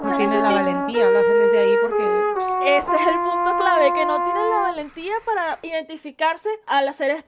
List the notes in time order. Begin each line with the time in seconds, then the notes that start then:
0.00 C#4
0.93 A#4
1.90 G#4
2.35 F#4
2.86 F4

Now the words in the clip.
No tienen la valentía, lo hacen desde ahí porque ese es el punto clave, que no tienen la valentía para identificarse al hacer es-